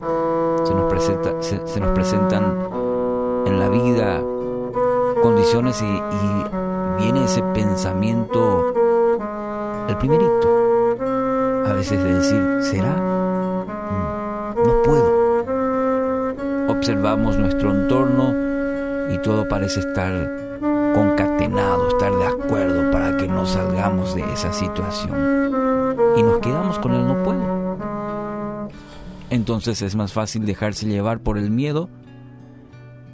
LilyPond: \new Staff \with { instrumentName = "bassoon" } { \time 4/4 \tempo 4 = 67 e2 fis4 b,4~ | b,4~ b,16 b8 ais8 gis4 fis8.~ | fis4~ fis16 b8 ais8 gis4 ais8.~ | ais16 c'4 cis'4 fis4 gis8.~ |
gis16 ais4 c'4 cis'4.~ cis'16~ | cis'2. d'4 | b4 cis'4 fis4 gis4 | cis'8 c'8 ais8 gis8 fis4 gis4 | }